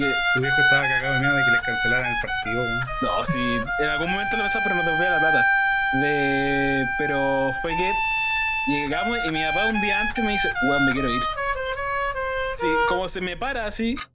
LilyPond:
\new Staff \with { instrumentName = "oboe" } { \time 4/4 \tempo 4 = 148 f''4 fis''4 gis''8 fis''8 f''4 | fis''4 gis''8 fis''8 f''4 dis''4 | cis''4 f''4 g''2~ | g''1~ |
g''2. a''4~ | a''2 f''4 g''4 | gis''4 g''4 f''4 dis''4 | cis''8 c''8 cis''4 c''4 ais'4 | }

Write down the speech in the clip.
que, Tu viejo estaba cagado de miedo de que les cancelaran el partido, weón. no, sí, en algún momento lo pensaba, pero nos devolvía la plata. De... Pero fue que llegamos y mi papá un día antes me dice, weón, me quiero ir. Sí, como se me para así,